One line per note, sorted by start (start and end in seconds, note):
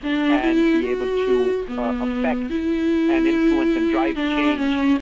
0.03 0.42 D4
0.42 0.83 E4
0.83 1.66 F#4
1.67 2.50 B3
2.50 4.15 E4
4.15 4.56 D4
4.56 4.98 C#4